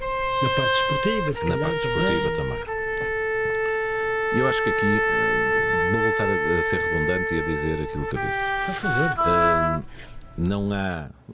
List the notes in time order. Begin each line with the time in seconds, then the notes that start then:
0.00 C5
1.35 A#4
2.67 A4
8.14 G4
8.82 F#4
9.16 E4